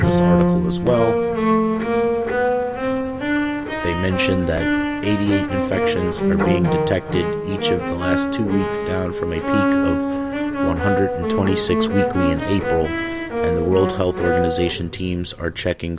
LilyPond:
\new Staff \with { instrumentName = "double bass" } { \time 4/4 \tempo 4 = 131 f2 ais4 a4 | ais4 b4 c'4 d'4 | dis'4 c'4 d'4 dis'8 d'8 | c'8 ais8 gis8 g8 f8 dis4 gis8~ |
gis8 ais8 c'8 cis'4 gis4.~ | gis8 cis'2 d'8 cis'8 b8~ | b8 a8 gis8 a8 b8 cis'8 dis'8 b8 | e'4 ais4 fis4 b4 | }